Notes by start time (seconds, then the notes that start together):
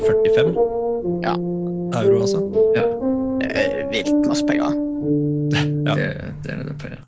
0.00 A3
0.55 A#3
1.02 F3
2.01 G3
2.53 A3
2.78 A#3
3.00 C4
3.55 C#4
4.04 D4
5.01 D3